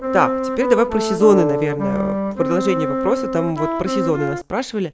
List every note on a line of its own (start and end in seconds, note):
0.00 0.59 C4
0.59 0.88 B3
0.89 1.18 A3
1.18 1.76 D3
1.78 2.34 G3
2.34 3.52 C4
3.55 3.84 E4
3.84 4.12 C4
4.12 4.41 F4